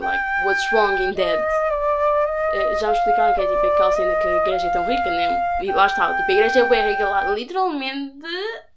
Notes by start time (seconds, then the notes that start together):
0.00 G5
1.15 D#5
1.70 D5
2.25 D#5
2.86 F5
3.38 D5
3.94 D#5
4.49 F5
5.66 G5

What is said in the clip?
Like, what's wrong in that? Uh, já me explicaram que é tipo aquela cena que a igreja é tão rica, né? E lá está, tipo, a igreja é bem rica literalmente